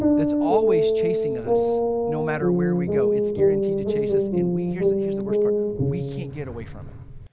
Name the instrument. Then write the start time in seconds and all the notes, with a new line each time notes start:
tuba
0.00 D4
0.48 A3
1.46 A#3
2.40 F3
2.87 G#3
3.37 G3
3.84 G#3
4.08 G3
4.31 F3
4.79 G3
5.27 G#3
5.79 C#3